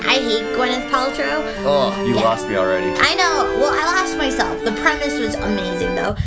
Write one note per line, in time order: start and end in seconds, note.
0.00 1.53 D4
0.00 0.41 D4
0.00 0.77 A4
0.00 1.52 F5
0.43 0.81 C4
0.77 1.17 A#3
0.77 2.67 D5
1.17 1.55 A3
1.54 2.31 G3
1.54 2.30 G4
1.54 2.31 A#5
2.31 3.09 D4
2.31 3.07 F#4
2.31 3.07 A5
2.69 3.07 C5
3.07 3.83 E4
3.07 3.83 G4
3.07 3.82 B4
3.07 4.59 G5
3.82 4.59 C#4
3.82 4.59 E4
3.82 5.34 A4
4.59 5.34 D4
4.59 6.10 D4
4.59 5.34 F#5
5.34 6.10 B3
5.34 6.10 B4
5.34 6.10 G5